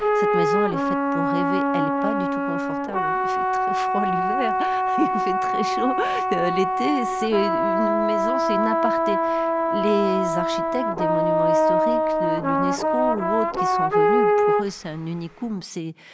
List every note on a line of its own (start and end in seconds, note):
0.00 0.72 G#4
0.72 2.91 C#4
2.93 7.31 F#4
7.31 10.97 E4
10.98 12.41 D#4
12.41 12.78 C#4
12.81 13.17 D#4
13.17 13.54 E4
13.55 13.91 F#4
13.91 14.64 G#4